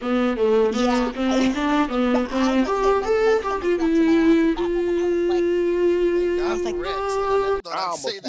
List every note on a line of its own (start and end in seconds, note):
0.01 0.36 B3
0.36 0.73 A3
0.73 1.11 B3
1.15 1.53 C4
1.54 1.88 D4
1.88 2.26 B3
2.31 2.66 C4
2.66 3.04 G4
3.04 3.42 A4
3.42 3.61 G4
3.62 3.79 F4
3.79 4.55 E4
4.57 6.84 F4
6.84 7.60 G4